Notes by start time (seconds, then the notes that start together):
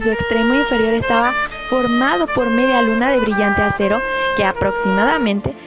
0.00 A#4
1.01 C5
1.22 D5
1.50 D#5
2.27 D5
2.38 C5
3.04 B4
3.29 G4
3.80 C5
4.54 A#4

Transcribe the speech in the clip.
su extremo inferior estaba formado por media luna de brillante acero que aproximadamente